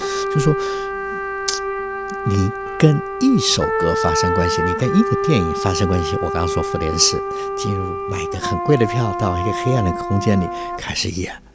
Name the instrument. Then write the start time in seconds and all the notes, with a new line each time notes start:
trombone
0.00 G4
3.59 A4
4.81 G4
8.40 F4